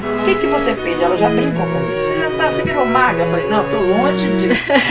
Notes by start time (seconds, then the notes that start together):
0.00 G#3 B3 G#4 E5
0.38 A#3 C#4
0.75 B3 D#4 F#4 D#5
1.15 E3 E4 G#4
1.53 F#4 A#4 C#5
1.93 D#3
2.26 C#3 B4 D#5
2.66 B2 E5
3.04 E3 G#4 C#5
3.43 C#3
3.80 F#3 F#4 A#4
4.17 E4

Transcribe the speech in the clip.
O que, que você fez? Elas já brincam comigo. Você já tá, você virou maga? Eu falei, não, tô longe disso.